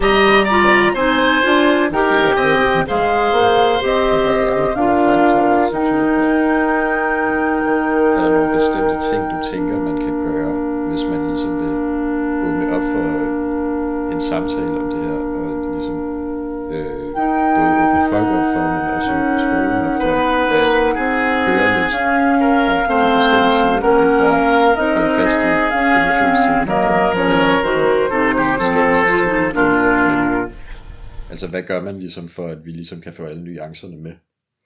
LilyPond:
<<
  \new Staff \with { instrumentName = "flute" } { \time 4/4 \tempo 4 = 63 ais''4 gis''4 g''4 f''4 | dis''4 f''4 g''2~ | g''2 f''2~ | f''1~ |
f''2 g''4 fis''4~ | fis''2. f''4~ | f''4 fis''8 f''8 dis''4 f''4 | dis''8 cis''8 c''2 ais'4 | }
  \new Staff \with { instrumentName = "oboe" } { \time 4/4 dis''8 d''8 c''4 ais'8 dis''8 c''4~ | c''4 ais'2.~ | ais'1~ | ais'1~ |
ais'1~ | ais'4 b'4 gis'4. ais'8 | c''4 ais'4. gis'4. | ais'4. a'16 g'16 a'4 f'4 | }
  \new Staff \with { instrumentName = "clarinet" } { \time 4/4 g'8 f'8 dis'8 f'8 g'4 gis'4 | g'4 f'4 dis'2~ | dis'2 d'2~ | d'1~ |
d'2 dis'2~ | dis'2. cis'4 | c'4 cis'4 dis'4 cis'8 c'8 | ais8 cis'8 fis'8 dis'8 c'8 f'16 dis'16 d'4 | }
  \new Staff \with { instrumentName = "bassoon" } { \time 4/4 g4 c'8 d'8 dis'8 c'8 gis8 ais8 | c'4 d'4 dis'2 | dis2 ais2~ | ais1~ |
ais2 dis'2 | cis'4 b8 ais8 c'4 cis'4 | a4 ais4 c'4 cis'4 | fis8 f8 dis8 c8 f4 ais,4 | }
>>